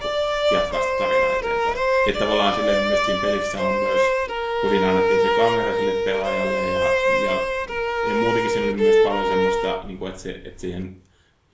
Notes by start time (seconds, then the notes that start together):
0.00 D5
0.71 C5
1.42 A#4
1.75 C5
2.13 D5
3.57 C5
4.28 A#4
6.24 C5
7.68 A#4
8.78 A4
9.10 A#4